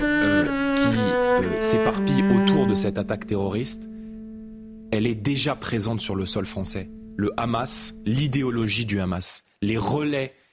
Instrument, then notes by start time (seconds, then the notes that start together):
cello
0.00 D4
0.45 C#4
0.94 B3
1.44 A3
1.93 G3
2.88 A3